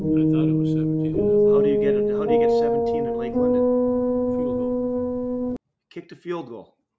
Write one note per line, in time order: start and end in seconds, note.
0.00 1.11 D#3
1.16 2.26 G#3
2.26 3.33 A#3
3.33 5.55 B3